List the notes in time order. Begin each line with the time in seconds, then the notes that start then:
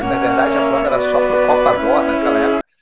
0.00 A#3 C#4 C#5 F#5
0.45 E5
0.85 B3 F#4 B4 D5
1.76 C#4 E4 E5
2.20 G#4